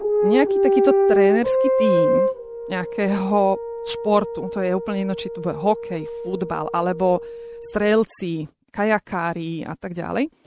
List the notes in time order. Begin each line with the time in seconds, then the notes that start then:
0.00 G#4
0.45 G4
1.42 C5
2.35 A#4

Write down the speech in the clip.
nejaký takýto trénerský tím nejakého športu, to je úplne jedno, či to bude hokej, futbal, alebo strelci, kajakári a tak ďalej,